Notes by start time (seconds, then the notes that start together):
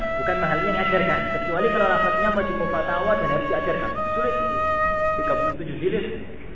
0.00 E5
1.56 D#5
2.38 C#5
3.94 D#5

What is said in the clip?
bukan maharnya yang ngajarkan. Kecuali kalau lafaznya majmu fatwa dan harus diajarkan. Sulit. 37 jilid